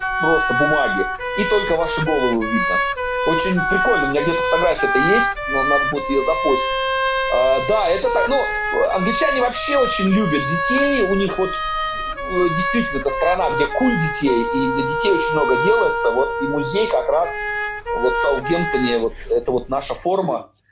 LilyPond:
\new Staff \with { instrumentName = "oboe" } { \time 4/4 \tempo 4 = 101 fis'2 b'4 ais'8 b'8 | cis''4 b'4 fis'4 b'4 | g'4 d''4 c''2~ | c''4. ais'8 gis'4 cis''4 |
dis''4 cis''2 dis''4~ | dis''8 cis''4. c''8 ais'8 gis'4 | ais'1~ | ais'4 gis'4 ais'4 gis'4 | }